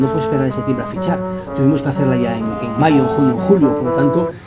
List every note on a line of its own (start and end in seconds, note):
0.00 0.46 A3
0.48 0.94 G#3
0.94 1.42 F#3
1.45 1.93 C#3
1.93 2.39 F#3
2.39 2.87 G#3
2.87 3.35 A3
3.35 3.59 F#3
3.60 3.82 D3
3.82 4.30 E3